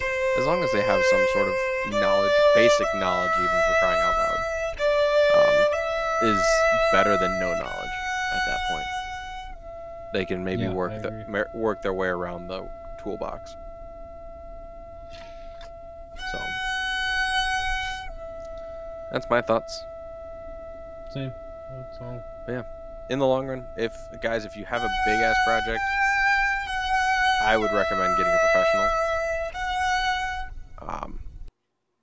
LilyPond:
\new Staff \with { instrumentName = "violin" } { \time 4/4 \tempo 4 = 63 c''2 d''4 e''4~ | e''4 d''4 e''2 | fis''2 e''2~ | e''1~ |
e''4 fis''2 e''4~ | e''1~ | e''2 fis''4 g''4 | fis''4 e''2 fis''4 | }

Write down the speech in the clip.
As long as they have some sort of knowledge, basic knowledge, even for crying out loud, um, is better than no knowledge at that point. They can maybe Yeah, work the, work their way around the toolbox. So that's my thoughts. Same. That's all. But yeah, in the long run, if guys, if you have a big ass project, I would recommend getting a professional. Um,